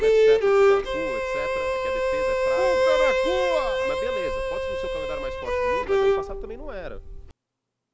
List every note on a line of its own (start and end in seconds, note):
0.00 0.41 A4
0.41 0.83 G4
0.84 5.44 C5
5.44 5.86 B4
5.87 6.29 G4